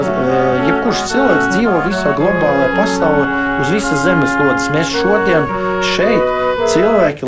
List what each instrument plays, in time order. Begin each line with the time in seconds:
0.00 bassoon F#3, clarinet A3, oboe C#4, flute F#4
0.26 bassoon G#3, clarinet B3
0.56 bassoon A3, clarinet C#4
0.82 bassoon G#3, clarinet B3
1.08 bassoon A3, clarinet C#4, oboe F#4
1.48 bassoon F#3
1.62 bassoon G#3, clarinet B3, oboe F4, flute C#5
1.88 bassoon F#3, clarinet A3, oboe F#4
2.18 bassoon F3, clarinet G#3, oboe G#4
2.45 clarinet C#4, flute B4
2.72 bassoon F#3, flute A4
2.99 oboe F#4
3.25 bassoon C#3, flute G#4
3.81 oboe F4
4.89 bassoon A#3, oboe F#4, flute C#5
5.47 bassoon F#3, clarinet F#4, oboe A#4
5.99 bassoon B3, oboe B4, flute D#5
6.55 bassoon A#3, clarinet G#4, flute E5
6.83 bassoon G#3